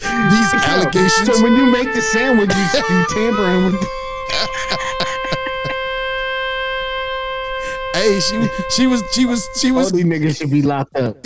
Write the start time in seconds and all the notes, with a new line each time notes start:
0.03 G4
0.94 A4
1.25 B4
1.84 A4
2.46 G4
2.77 A4
3.09 B4
3.72 C5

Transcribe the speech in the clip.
these allegations. So when you make the sandwiches, you tampering with. The- hey, she she was she was she all was these niggas should be locked up.